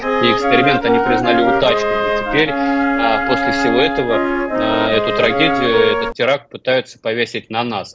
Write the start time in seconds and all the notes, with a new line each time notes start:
0.00 C4 G#4 D#5 G#5
0.38 C#4 C#5 F5
0.62 C5
0.80 A#3 C#4 A#4 F#5
1.02 C4 D#4
1.22 C#4 F4 G#4 F5
1.42 G4 A#4
1.59 G#3 G#4 C5 D#5
2.24 D#4 F5
2.33 F#5
2.43 C#4 G#4 F5
3.27 C#3
4.06 C#4 F4 D#5
4.29 C#5
4.48 C4 D#4 D#5
4.68 A#4
4.90 G#3 G#4 C5
5.27 C#4 C#5 F5
5.70 A#3 A#4 C#5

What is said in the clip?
И эксперимент они признали удачным. И теперь, а, после всего этого, эту трагедию, этот теракт пытаются повесить на нас.